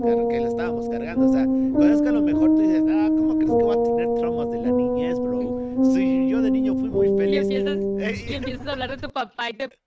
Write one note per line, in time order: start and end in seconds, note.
0.00 1.15 A#3
1.15 1.73 C4
1.74 2.31 D4
2.32 3.47 D#4
3.48 4.63 A#3
4.63 5.76 B3
5.76 6.91 C4
6.92 8.08 G3